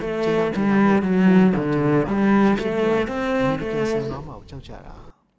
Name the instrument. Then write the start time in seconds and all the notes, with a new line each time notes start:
cello
0.00 A3
0.55 G3
1.02 F#3
1.55 D3
2.06 G3
2.58 A3
3.07 C4
3.59 A3